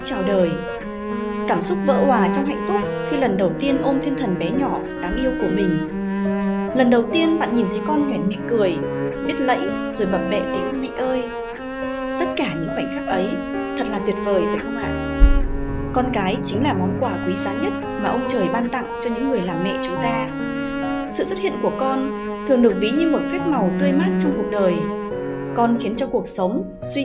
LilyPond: \new Staff \with { instrumentName = "cello" } { \time 4/4 \tempo 4 = 74 c'8 ais8 gis4 g4 gis8 ais8 | dis2 dis'4~ dis'16 g8.~ | g16 gis2 cis4 cis'8.~ | cis'16 c'4 ais4 c'4 cis'8.~ |
cis'4~ cis'16 gis8. cis'4 cis4~ | cis4 cis'4 c'4 ais4 | c'4 cis'4 gis2 | cis'4 fis4 gis4 cis4 | }